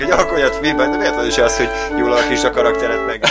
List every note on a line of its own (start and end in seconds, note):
0.00 0.65 C#4
0.00 0.62 E4
0.00 2.86 A4
0.00 0.63 E5
0.62 1.26 D4
0.62 1.27 D4
0.62 1.27 F#5
1.26 1.88 C#4
1.26 1.90 E4
1.26 1.90 G5
1.88 2.51 D4
1.88 2.54 D4
1.88 2.53 F#5
2.52 3.14 A3
2.52 3.14 C#4
2.52 3.14 E5
2.86 3.14 G4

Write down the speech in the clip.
egy alkonyat filmben, de véletlenül is az, hogy jól alakítsd a karakteret, meg,